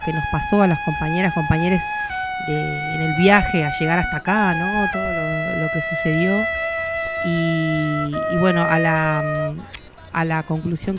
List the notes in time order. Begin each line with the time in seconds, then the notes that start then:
0.00 G#5
2.09 F#5
4.25 G#5
4.93 E5
8.12 D#5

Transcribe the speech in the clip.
que nos pasó a las compañeras, compañeros de, en el viaje a llegar hasta acá, ¿no? Todo lo, lo que sucedió. Y, bueno, a la, mm, a la conclusión